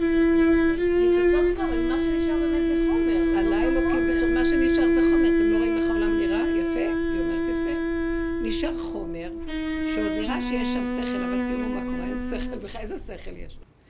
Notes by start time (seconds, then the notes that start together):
0.00 E4
0.78 F4
1.58 E4
9.47 D#4
10.26 B3